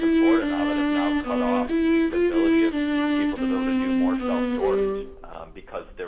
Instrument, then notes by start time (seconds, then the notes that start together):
viola
0.00 E4
0.41 D4
1.24 B3
1.69 E4
2.12 F4
2.32 E4
2.71 D4
3.37 C4
4.20 B3
4.59 G3